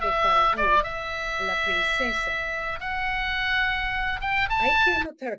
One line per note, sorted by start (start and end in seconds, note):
0.00 0.56 E5
0.56 0.83 D5
0.83 2.79 E5
2.80 4.20 F#5
4.21 4.49 G5
4.49 5.05 A5